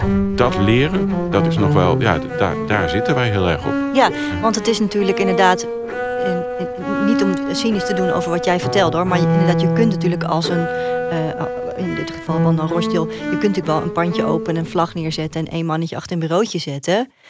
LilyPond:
\new Staff \with { instrumentName = "double bass" } { \time 4/4 \tempo 4 = 132 g4 fis4 g8 f8 e8 d8 | c8 c'8 b8 a8 b2 | cis'4 d'4 gis4 ais4~ | ais4 b2 cis'4~ |
cis'4 b2 b,4 | e2. b4~ | b2 e'4 e4 | a4 d'4 gis4 a4 | }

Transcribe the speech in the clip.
Dat leren, dat is nog wel, ja, daar, daar zitten wij heel erg op. Ja, want het is natuurlijk inderdaad in, in, niet om cynisch te doen over wat jij vertelt hoor, maar inderdaad, je kunt natuurlijk als een, uh, in dit geval van een Rochdale, je kunt natuurlijk wel een pandje openen, een vlag neerzetten en één mannetje achter een bureautje zetten,